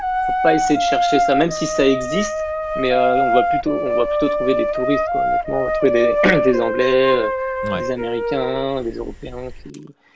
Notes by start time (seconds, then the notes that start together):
0.00 F#5
0.73 F5
1.46 D#5
2.89 F5
3.65 D5
4.72 D#5
5.06 F5
5.44 D#5
5.80 D5
6.52 C5
7.96 A#4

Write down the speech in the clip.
faut pas essayer de chercher ça, même si ça existe. Mais euh, on va plutôt, on va plutôt trouver des touristes. Quoi. Honnêtement, on va trouver des, des Anglais, euh, des Américains, des Européens qui.